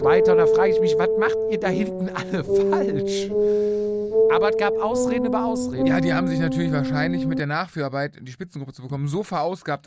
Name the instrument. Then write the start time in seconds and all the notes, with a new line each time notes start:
tuba
0.00 A3
1.61 F#3
2.47 G3
3.28 G#3
4.10 A3
4.90 B3
5.77 C4